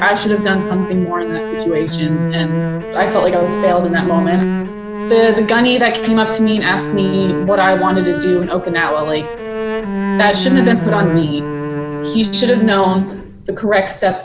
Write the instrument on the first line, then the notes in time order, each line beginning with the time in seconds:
cello
0.00 G#3
0.93 A3
1.88 E3
2.81 A3
3.28 G#3
3.75 F#3
4.65 G#3
5.63 A3
6.58 D3
7.47 D4
8.44 A#3
9.38 A3
9.83 G3
10.32 F#3
10.78 E3
11.25 D3
12.22 G3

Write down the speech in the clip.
i should have done something more in that situation. And i felt like i was failed in that moment the the gunny that came up to me and asked me what I wanted to do in Okinawa, like that shouldn't have been put on me. He should have known the correct steps